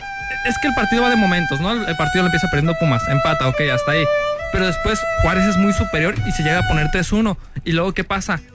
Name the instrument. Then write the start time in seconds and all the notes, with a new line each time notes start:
violin
0.00 G5
1.74 F#5
2.64 E5
3.53 D5
4.38 E5
6.18 F#5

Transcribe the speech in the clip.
es que el partido va de momentos, ¿no? El, el partido lo empieza perdiendo Pumas, empata, ok, hasta ahí. Pero después Juárez es muy superior y se llega a poner 3-1. Y luego, ¿qué pasa?